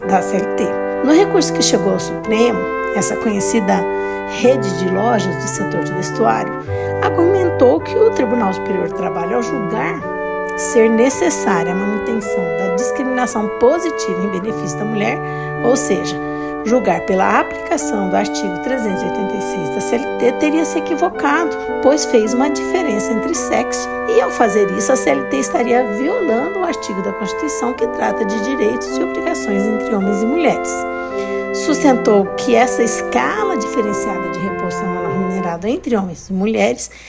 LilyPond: <<
  \new Staff \with { instrumentName = "trumpet" } { \time 4/4 \tempo 4 = 54 g'2 c''4 b'4 | a'2 g'4 b'4 | cis''4 d''4 b'4 e''8 d''8 | cis''4 d''2 e''4 |
fis''4 g''2 fis''4 | e''4 d''2 e''4 | c''4 d''4 e''4 f''4 | e''4 d''4 c''2 | }
  \new Staff \with { instrumentName = "horn" } { \time 4/4 d'4 e'4. fis'8 g'4~ | g'4 fis'4 d'4 g'4~ | g'4 a'4 g'4 b'4 | a'1~ |
a'4 g'4 b'4 a'4 | g'8 a'8 b'2. | a'4 g'2 f'4 | g'4. f'8 e'4 a'4 | }
  \new Staff \with { instrumentName = "trombone" } { \time 4/4 b2 c'4 d'4 | e'4 d'8 c'8 b4 d'4 | e'4 d'4. cis'8 b4 | e'4 fis'2 e'4 |
d'2. c'8 d'8 | e'4 fis'4 g'4 e'4~ | e'4 d'4 c'8 b8 c'4~ | c'4 b4 c'4 f'4 | }
  \new Staff \with { instrumentName = "tuba" } { \time 4/4 g4 e4 a4 g4 | c4 d4 g,4 g4 | fis8 e8 fis4 g4 gis4 | a4 d4 d'4 cis'4 |
d'4 b4 g4 a8 b8 | c'4 b4 g4 gis4 | a4 b4 c'4 a4 | g8 f8 g4 a8 g8 f8 g8 | }
>>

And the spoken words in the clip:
da CLT. No recurso que chegou ao Supremo, essa conhecida rede de lojas do setor de vestuário argumentou que o Tribunal Superior do Trabalho, ao julgar ser necessária a manutenção da discriminação positiva em benefício da mulher, ou seja, julgar pela aplicação do artigo 386 da CLT teria se equivocado, pois fez uma diferença entre sexo e, ao fazer isso, a CLT estaria violando o artigo da Constituição que trata de direitos e obrigações entre homens e mulheres sustentou que essa escala diferenciada de repouso semanal remunerado entre homens e mulheres,